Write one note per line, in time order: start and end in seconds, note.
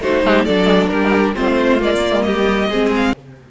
0.00 0.22 A3
0.00 0.47 D#4
0.00 0.24 F#4
0.00 0.45 C5
0.22 0.45 G3
0.22 0.45 G4
0.45 0.90 F#3
0.45 1.34 D4
0.45 0.90 A4
0.45 0.88 D5
0.88 1.35 G3
0.88 1.35 G4
0.88 1.33 A#4
1.34 1.81 A3
1.34 1.79 C4
1.34 2.25 F4
1.34 1.81 C5
1.79 2.69 A#3
1.79 2.27 A#3
1.79 2.22 D5
2.22 2.69 G3
2.22 2.69 G4
2.22 2.90 D#5
2.69 3.13 G#3
2.69 3.13 C4
2.69 3.13 G#4
2.96 3.13 F5